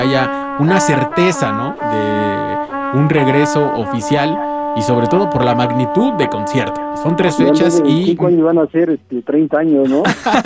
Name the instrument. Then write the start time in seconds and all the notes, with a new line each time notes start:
trombone
0.00 C#4
0.68 D4
1.11 E4
1.33 C#4
1.78 D4
2.69 C#4
3.16 D4
3.81 C#4
3.99 D4